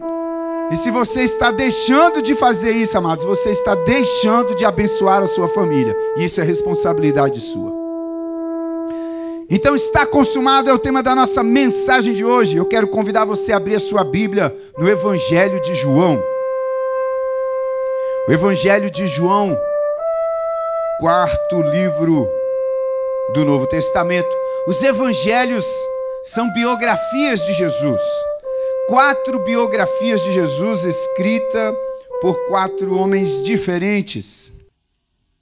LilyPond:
\new Staff \with { instrumentName = "horn" } { \time 4/4 \tempo 4 = 57 e'4 a'2 b'4~ | b'8 a'4. gis'4 e'4~ | e'4 a'4. g'4.~ | g'2 c''2~ |
c''2 cis''8 d''8 e''4 | d''4 c''2.~ | c''4 f''8 e''8 d''4 c''4~ | c''2~ c''8 b'8 g'4 | }